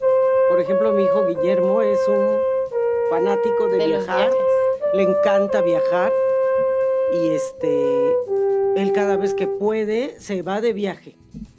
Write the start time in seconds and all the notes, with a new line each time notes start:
0.00 C5
0.65 C#5
1.34 C5
2.71 A#4
4.10 C5
4.80 D5
5.48 C5
7.60 B4
8.26 G4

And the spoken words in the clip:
Por ejemplo, mi hijo Guillermo es un fanático de, viajar. Le encanta viajar. Y este, él cada vez que puede se va de viaje.